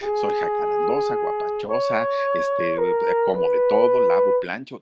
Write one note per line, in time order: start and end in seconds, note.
0.01 1.67 G#4
1.67 2.77 C#5
2.77 3.33 A#4
3.34 4.45 B4